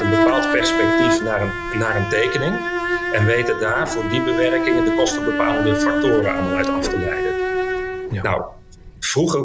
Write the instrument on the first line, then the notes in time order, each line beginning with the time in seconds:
cello
0.00 E4
0.30 D4
0.58 E4
1.17 F4
3.89 E4
5.09 D4
6.23 C#4
6.87 F#4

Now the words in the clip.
een bepaald perspectief naar een, naar een tekening en weten daar voor die bewerkingen de kostenbepalende factoren allemaal uit af te leiden. Ja. Nou, vroeger